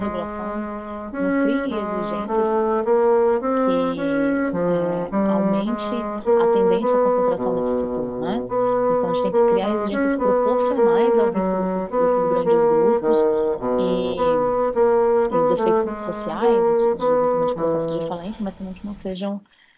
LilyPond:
\new Staff \with { instrumentName = "bassoon" } { \time 4/4 \tempo 4 = 106 gis2 cis'4 gis4 | a4 ais4 c'4 cis'4 | f4 g4 gis4 ais4 | b4 b,2 b4~ |
b8 ais8 gis8 cis'8 b4 ais4 | fis4 b4 ais4 dis4 | b,4 b4 ais4 b8 a8 | gis4 ais4 b4 e4 | }